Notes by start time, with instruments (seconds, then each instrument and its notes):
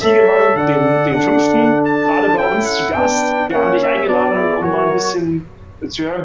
0.00 tuba A3, trombone A4, horn C#5, trumpet E5
0.54 tuba D3, horn D5, trumpet F#5
1.11 tuba D4, trombone D4, horn A4
1.84 trumpet A5
2.34 tuba C#4, trumpet G5
2.41 trombone E4
2.65 trumpet F#5
2.93 tuba B3, trombone D4, horn B4, trumpet G5
3.49 tuba A#3, trombone C#4, horn C#5, trumpet F#5
3.82 trumpet E5
4.05 tuba B3, trombone D4, horn F#4, trumpet D5
4.34 trombone E4, horn G#4
4.60 tuba F#3, trombone F#4, horn A#4, trumpet C#5